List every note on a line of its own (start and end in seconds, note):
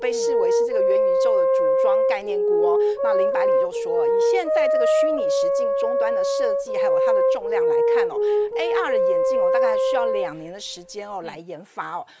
0.00 0.70 A#4
0.70 2.18 C5
2.22 2.95 G#4
2.95 3.32 C#5
3.32 3.69 C5
3.71 4.43 A#4
4.43 5.17 D#5
5.17 6.65 C#5
6.66 7.40 C5
7.40 8.11 A#4
8.11 8.48 G#4
8.51 8.85 A#4
8.85 10.33 C5